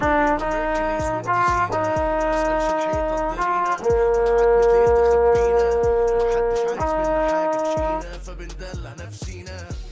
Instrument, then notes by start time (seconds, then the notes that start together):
trombone
0.00 D4
0.39 D#4
1.26 F4
1.72 D#4
3.37 F4
3.81 A#3
6.78 D#4